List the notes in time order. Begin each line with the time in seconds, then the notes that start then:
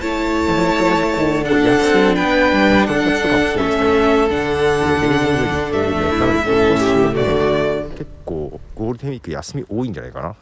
0.00 A3 E4 C#5 A5
1.41 D4 A4 F#5
1.82 C4
2.14 B3 B4 G5
2.52 G3
2.86 D4 A4 F#5
3.56 A3 C#4 E5
4.29 D3 D4 F#5
5.71 A3 E5
6.10 E4
6.43 A2 C#4 A4
6.79 G4
7.11 A3 F#4 D5
7.19 D3